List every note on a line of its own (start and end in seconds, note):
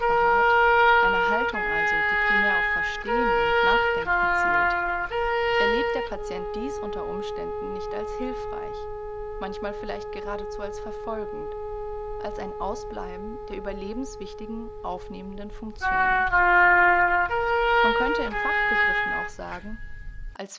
0.00 1.53 A#4
1.53 3.05 G#4
3.07 4.05 A#4
4.05 5.07 F4
5.10 6.10 A#4
6.10 15.76 G#4
15.80 16.30 F#4
16.30 17.29 F4
17.29 18.31 A#4
18.31 19.33 G#4